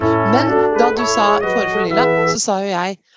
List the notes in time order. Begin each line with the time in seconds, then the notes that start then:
0.00 A2 C#4 E4 A4
0.45 A3 D4 F#4
0.71 G#4 B4
0.96 E4 A4 C#5
1.21 G#3 C#5
1.40 F#3 F#4 B4 D#5
1.71 A4
1.89 E3 B3 G#4 E5
2.16 A4
2.24 G#4